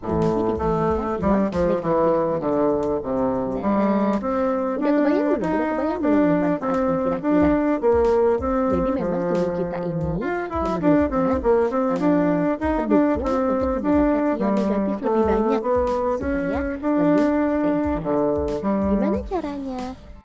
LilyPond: \new Staff \with { instrumentName = "bassoon" } { \time 4/4 \tempo 4 = 100 a,4 a4 g8 f8 e4 | d4 c4 g4 c'4 | d'4 dis'4 d'4 c'4 | d'4 ais4 c'4 f4~ |
f4 f'8 e'8 d'8 c'8 ais8 c'8 | d'4 dis'8 d'8 c'4 d'4 | g4 a4 b4 cis'4 | d'2 d4 g4 | }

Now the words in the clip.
tinggi dibandingkan ion negatifnya. Nah udah kebayang belum? Udah kebayang belum nih manfaatnya kira-kira? Jadi memang tubuh kita ini memerlukan uh, pendukung untuk mendapatkan ion negatif lebih banyak supaya lebih sehat. Gimana caranya?